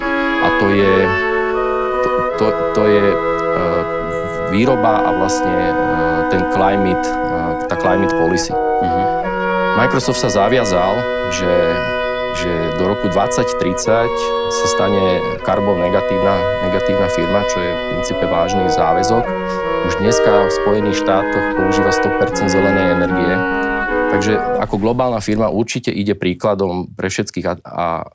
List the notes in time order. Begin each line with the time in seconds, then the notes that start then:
0.00 C#4 E4 G#4 C#5
0.36 B3
0.77 A3 F#4 A4
1.53 B4 D#5
1.91 B3
2.29 E3 G#4 E5
4.61 B3 D#4 F#5
7.67 E3 E4 G#5
8.47 D#3 F#4 F#5
8.86 E3
9.22 F#3 A#4 C#5
10.00 B2 B4 D#5
13.06 B3
13.83 A#3 C#5
15.38 B3 B4 D#5
17.70 B2
18.06 C#3 E5
18.46 D#3 F#5
18.87 E3
19.23 F#3 A#4 C#5
19.62 E3
20.01 D#3 G4 D#5
20.38 C#5
20.77 G#3 D#4 B4
21.17 G#4
21.54 D#3 F#4
22.30 F3 C#4 G#4
23.05 F#3 F#4 A#4
23.49 G#3
23.86 B3 D#4 G#4
24.23 G#3 B3 A#4
24.44 B4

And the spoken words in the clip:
A to je, to, to, to je uh, výroba a vlastne uh, ten climate, uh, tá climate policy. Uh-huh. Microsoft sa zaviazal, že, že do roku 2030 sa stane karbon negatívna, negatívna firma, čo je v princípe vážny záväzok už dneska v Spojených štátoch používa 100% zelenej energie. Takže ako globálna firma určite ide príkladom pre všetkých a, a,